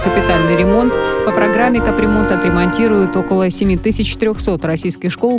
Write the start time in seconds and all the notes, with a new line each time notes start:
0.00 A3 F4 C5 F5
0.24 D#5
0.43 A#3 D5
0.65 G4 A#4
0.78 G#4
0.87 D#3 G4 C5
1.28 F3 F4 A4
1.53 D#4
1.75 A#2 D4 F4 A#4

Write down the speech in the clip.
капитальный ремонт. По программе капремонт отремонтируют около 7300 российских школ.